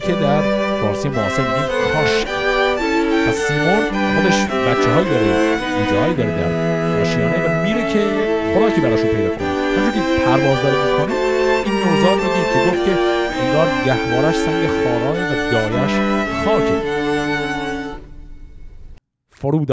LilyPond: <<
  \new Staff \with { instrumentName = "violin" } { \time 4/4 \tempo 4 = 107 d''2 e''4 fis''4 | g''4 a''8 g''8 fis''4 g''4 | e''4 fis''2 e''4~ | e''1~ |
e''8. g''2. a''16~ | a''8. ais''4 a''4 g''4~ g''16~ | g''2. fis''4 | e''2 fis''2 | }
  \new Staff \with { instrumentName = "violin" } { \time 4/4 b'2 c''2 | d''4 a'2 b'4 | g'4 c''4 b'4 gis'4~ | gis'4.~ gis'16 a'2~ a'16~ |
a'8. g'4 c''4 d''4 c''16~ | c''8. ais'4 c''4 d''4 c''16~ | c''8. a'2.~ a'16 | b'4 a'2. | }
  \new Staff \with { instrumentName = "viola" } { \time 4/4 g'2. a'4 | g'4 e'4 d'2 | c'8 d'8 e'4 dis'4 b4~ | b4.~ b16 cis'8 d'8 e'4~ e'16~ |
e'8. d'4 e'4 g'4 fis'16~ | fis'8. g'4. f'4. dis'16~ | dis'16 d'8 e'2~ e'16 d'4~ | d'4 cis'4 d'4 cis'4 | }
  \new Staff \with { instrumentName = "cello" } { \time 4/4 g2 c'4 b8 a8 | b4 cis'4 d'4 g4 | c'8 b8 a4 b4 e4~ | e4.~ e16 a2~ a16~ |
a8. b4 c'4 b4 a16~ | a8. g4 a4 ais4 c'16~ | c'8. cis'2~ cis'16 d'4 | g4 a4 d2 | }
>>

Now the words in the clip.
که در فارسی معاصر میگیم کاشکی. پس سیمرغ خودش بچه هایی داره جوجه هایی داره در آشیانه و میره که خوراکی براشون پیدا کنه. همجور که پرواز داره می‌کنه این نوزاد رو دید که گفت که انگار گهوارش سنگ خارای و دایش خاکه. فرود